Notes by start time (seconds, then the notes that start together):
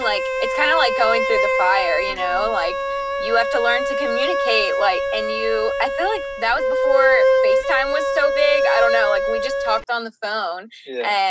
0.00 C5
2.16 C#5
6.57 C5
7.63 C#5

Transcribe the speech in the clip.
Like it's kind of like going through the fire you know? Mm-hmm. like you have to learn to communicate like and you i feel like that was before facetime was so big. I don't know like we just talked on the phone yeah.